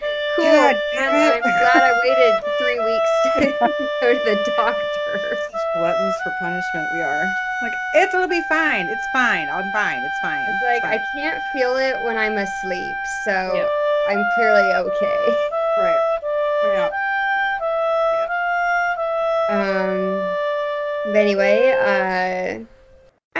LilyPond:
\new Staff \with { instrumentName = "clarinet" } { \time 4/4 \tempo 4 = 87 d''4. e''8 f''4 e''8 d''8 | e''4 d''2. | e''4 fis''2. | g''1~ |
g''2.~ g''8 d''8~ | d''8 f''4 d''4 e''4 d''8~ | d''8 g''4 e''4 f''4 e''8~ | e''8 d''2~ d''8 c''4 | }